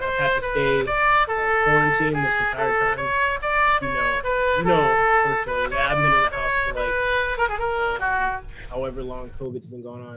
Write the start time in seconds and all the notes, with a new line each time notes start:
0.00 C5
0.41 B4
0.86 D5
1.27 A4
2.13 G#4
2.57 A4
2.97 C#5
3.42 D5
3.81 C#5
4.23 B4
4.64 A4
5.46 B4
5.70 C#5
5.88 D5
6.31 C#5
6.75 B4
7.37 A#4
7.48 G#4
7.58 A#4
7.99 F#4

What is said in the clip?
I've had to stay uh, quarantined this entire time. Like you know, you know personally that I've been in the house for like um, however long COVID's been going on.